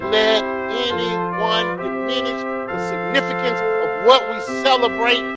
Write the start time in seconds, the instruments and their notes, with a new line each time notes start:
0.00 tuba C4, trombone E4, horn G4, trumpet C5
0.88 tuba F3, trombone F4, horn A4
1.31 horn B4, trumpet D5
1.76 tuba C4, trombone G4, horn C5, trumpet E5
2.67 tuba F3, trombone A4, trumpet F5
3.58 tuba A3
4.46 tuba C4, trombone G4, trumpet E5